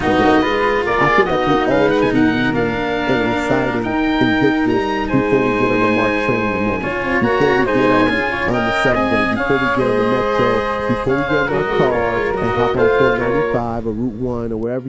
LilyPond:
<<
  \new Staff \with { instrumentName = "oboe" } { \time 4/4 \tempo 4 = 141 dis''2 d''4 dis''4 | f''8 fis''16 gis''16 fis''4 f''2~ | f''4 g''2 ais''4 | gis''1~ |
gis''4 ais''4 gis''2 | g''4 gis''4 f''4 dis''4~ | dis''2 f''4 dis''4 | cis''4 dis''4 f''4 cis''4 | }
  \new Staff \with { instrumentName = "flute" } { \time 4/4 fis'4 b'4 ais'8 gis'8 fis'4 | b'4 ais'2.~ | ais'1 | c''1 |
cis''2 c''4 gis'8 cis''8 | dis''2 cis''4 c''4~ | c''2 cis''8 c''8 ais'4~ | ais'2 c''4 ais'4 | }
  \new Staff \with { instrumentName = "cello" } { \time 4/4 dis'4 f'2 dis'4~ | dis'2 d'2~ | d'4 dis'2.~ | dis'1 |
f'4 fis'4 dis'4 f'4 | ais'4 gis'2.~ | gis'2. fis'4 | f'4 fis'4 f'2 | }
  \new Staff \with { instrumentName = "tuba" } { \time 4/4 b8 ais8 gis4 ais4 b8 ais8 | gis4 dis4 ais2~ | ais4 dis'2 g4 | gis1 |
cis'8 c'8 ais4 gis4 cis'4~ | cis'4 c'4 cis'4 gis4~ | gis2 cis'4 fis8 gis8 | ais8 gis8 fis8 ais8 a4 ais4 | }
>>